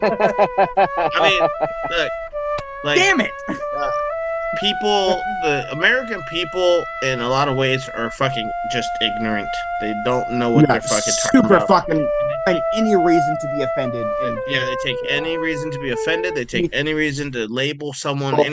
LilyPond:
\new Staff \with { instrumentName = "flute" } { \time 4/4 \tempo 4 = 117 b'4. cis''8 d''4 e''4~ | e''8 d''8 cis''2 d''4 | e''4 fis''2 e''4~ | e''1 |
f''1~ | f''4 e''2 d''4 | e''4 f''4 e''4 d''4 | c''4 b'2 a'4 | }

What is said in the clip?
I mean, look, like Damn it! Uh, people, the American people, in a lot of ways, are fucking just ignorant. They don't know what Yeah, they're fucking talking super about. fucking And they- find any reason to be offended and Yeah, they take any reason to be offended. They take any reason to label someone Bullshit.